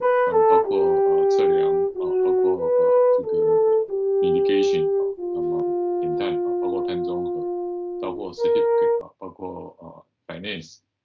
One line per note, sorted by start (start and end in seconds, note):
0.01 0.31 B4
0.31 0.64 A4
0.65 1.94 G4
1.95 2.58 F#4
2.58 3.22 B4
3.23 3.87 A4
3.89 5.17 G4
5.17 8.37 F4
8.37 9.01 A#4